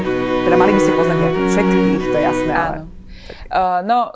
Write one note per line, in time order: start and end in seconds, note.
0.00 0.65 B2
0.00 1.30 D#4
0.00 2.65 F#4
0.00 1.32 B4
0.65 0.98 D#3
1.02 1.34 E3
1.32 1.98 F#3
1.32 1.99 C#4
1.32 1.97 A#4
1.98 2.63 B2
1.98 2.64 D#4
1.98 2.65 B4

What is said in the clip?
Teda mali by ste poznať nejako všetkých, to je jasné, ale... Áno. Uh, no,